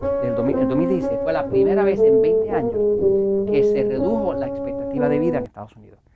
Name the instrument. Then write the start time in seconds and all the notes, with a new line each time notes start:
tuba
0.01 C#4
0.52 C4
1.01 C#4
1.51 G3
1.97 A3
2.50 A#3
2.72 G#3
3.00 G3
3.46 G#3
3.97 C#4
4.96 B3